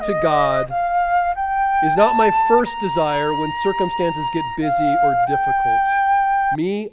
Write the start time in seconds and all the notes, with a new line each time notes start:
0.00 D#5
0.69 F5
1.35 G5
1.96 A5
2.64 A#5
4.60 F5
5.26 G5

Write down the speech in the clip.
to God, is not my first desire when circumstances get busy or difficult. Me,